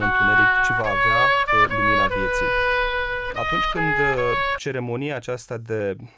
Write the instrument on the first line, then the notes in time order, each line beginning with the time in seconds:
oboe
0.00 F#4
0.84 C#5
1.46 D5
1.69 C#5
2.10 B4
3.34 D#5
3.75 G#4
4.16 C#5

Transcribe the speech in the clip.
întuneric, ci va avea uh, lumina vieții. Atunci când uh, ceremonia aceasta de